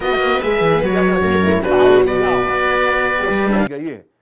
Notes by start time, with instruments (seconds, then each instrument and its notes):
0.00 cello B3, horn F#4, viola B4, oboe D#5
0.18 cello A#3
0.40 cello G#3, horn G#4, oboe E5
0.61 cello E3
0.82 cello F#3, horn F#4, oboe C#5
1.19 cello F#2, viola A#4
1.43 horn E4
1.62 cello B2, horn D4, viola F#4, oboe B4
2.02 horn F#4, viola B4, oboe D5
2.48 cello B3
3.18 horn G4
3.29 cello G3
3.48 horn D4, oboe E5
3.57 oboe F5